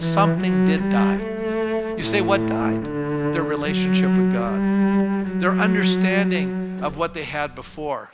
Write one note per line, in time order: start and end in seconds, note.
0.00 0.37 E3
0.37 0.77 F#3
0.79 1.18 G3
1.18 1.99 A3
2.00 2.82 A2
2.82 3.63 D3
3.66 4.44 F#3
4.44 5.24 G3
5.24 6.86 F#3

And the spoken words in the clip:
Something did die. You say, What died? Their relationship with God, their understanding of what they had before.